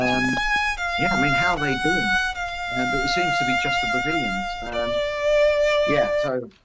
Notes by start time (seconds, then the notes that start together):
0.00 G#5
0.77 F5
1.56 F#5
2.34 F5
4.72 D5